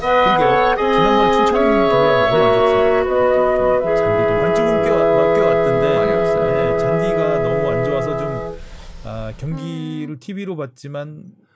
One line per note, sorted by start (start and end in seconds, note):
0.00 0.76 B3
0.00 0.39 B4
0.00 0.39 D#5
0.00 0.76 F#5
0.39 0.75 A4
0.39 0.76 C#5
0.75 1.52 C4
0.75 2.27 G#4
0.75 1.52 D#5
0.75 1.52 G#5
1.52 1.88 C#4
1.52 3.03 C#5
1.52 3.04 E5
1.88 2.26 B3
2.30 3.06 A#3
2.30 3.82 F#4
3.03 3.83 B3
3.03 8.54 B4
3.03 3.79 D#5
3.79 8.58 E3
3.79 8.58 G#4
3.79 8.54 E5